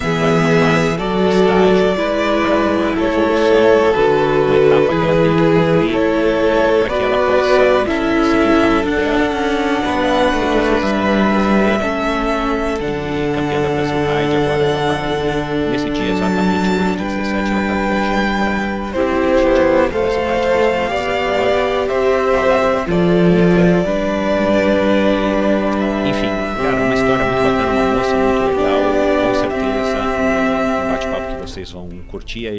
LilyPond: <<
  \new Staff \with { instrumentName = "violin" } { \time 4/4 \tempo 4 = 61 e''4 d''2 cis''4 | b'2 cis''4 d''4 | e''4 fis''2 e''4~ | e''4 fis''2.~ |
fis''16 a''4 g''2 c''8.~ | c''16 f''2 e''4 d''8.~ | d''2~ d''16 e''4.~ e''16~ | e''4 d''4 e''2 | }
  \new Staff \with { instrumentName = "violin" } { \time 4/4 gis'4 a'4 b'4 a'4~ | a'4 gis'4 a'4 b'4 | a'2 b'2 | a'1~ |
a'4~ a'16 b'2 g'8.~ | g'16 c''4 d''4 c''4 a'8.~ | a'16 b'2~ b'8. g'4~ | g'1 | }
  \new Staff \with { instrumentName = "viola" } { \time 4/4 b4 fis'4 e'2 | fis'4 e'2 fis'4 | e'4 d'2. | cis'4 d'2.~ |
d'2.~ d'16 e'8.~ | e'16 a'4 g'2 f'8.~ | f'16 d'2~ d'8. c'4~ | c'4 d'4 c'2 | }
  \new Staff \with { instrumentName = "cello" } { \time 4/4 e4 fis4 gis4 a4 | d4 e4 a4 b4 | cis'4 d'8 cis'8 b8 a8 g4 | a4 d2.~ |
d16 fis4 g2 c'8 b16~ | b16 a4 b4 c'4 f8.~ | f16 g2~ g8. c4 | c'4 b4 c'2 | }
>>